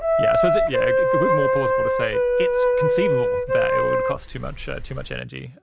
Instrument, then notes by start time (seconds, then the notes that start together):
flute
0.00 E5
0.72 C5
2.11 B4
3.48 C5